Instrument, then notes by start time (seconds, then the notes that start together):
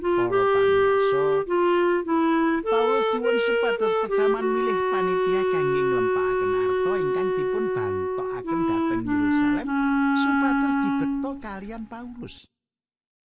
clarinet
0.00 F4
0.29 G4
1.46 F4
2.04 E4
2.62 A4
3.20 A#4
3.78 A4
4.08 G4
4.38 F#4
8.44 E4
9.03 D4
9.63 C#4